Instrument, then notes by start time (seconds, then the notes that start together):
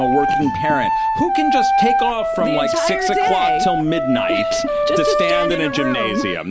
flute
0.00 G5
0.43 A5
1.27 G5
2.14 E5
2.97 F#5
3.85 E5
4.66 D5
5.51 C#5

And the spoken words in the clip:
a working parent, who can just take off from The like entire six o'clock till midnight to, to stand, stand in, in a, a gymnasium.